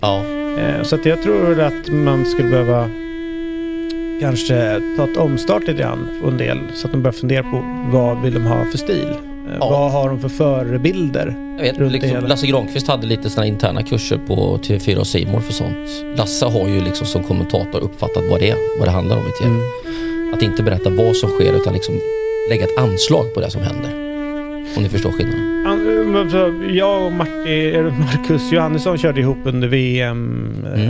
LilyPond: \new Staff \with { instrumentName = "viola" } { \time 4/4 \tempo 4 = 65 d'4 e'4 f'4 e'4~ | e'1 | b4 e'8 d'8 cis'2~ | cis'1~ |
cis'8 d'2. a'8~ | a'8 b'4 e'4 fis'8 g'8 a'8~ | a'4. d'4. e'4~ | e'4 dis'4 b2 | }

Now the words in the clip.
Ja. Eh, så att jag tror att man skulle behöva kanske ta ett omstart lite grann på en del. Så att de börjar fundera på vad vill de ha för stil? Eh, ja. Vad har de för förebilder? Jag vet, liksom, Lasse Granqvist hade lite sådana interna kurser på TV4 och Simor för sånt. Lasse har ju liksom som kommentator uppfattat vad det vad det handlar om i TV. Mm. Att inte berätta vad som sker utan liksom lägga ett anslag på det som händer. Om ni förstår skillnaden. Jag och Marti, Marcus Johannesson körde ihop under VM, mm.